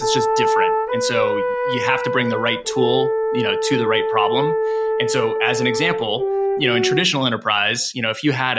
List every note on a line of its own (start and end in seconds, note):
0.00 0.87 A4
0.87 2.64 B4
2.65 6.17 A4
6.17 6.60 G4
6.60 7.04 F#4